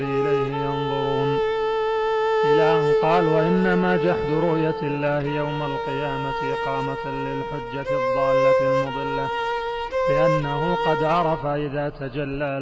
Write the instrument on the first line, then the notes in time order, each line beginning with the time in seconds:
violin
0.00 G#4
0.50 A4
5.25 A#4
7.85 C5
8.86 A#4
9.91 C5
10.41 A#4